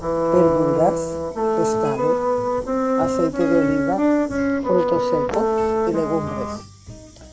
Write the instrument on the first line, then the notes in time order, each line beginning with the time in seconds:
bassoon
0.00 E3
1.34 A3
1.95 B3
2.65 C4
3.31 C#4
3.96 D4
4.29 C#4
4.63 B3
5.30 A3
5.92 G#3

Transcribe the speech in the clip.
verduras, pescado, aceite de oliva, frutos secos y legumbres.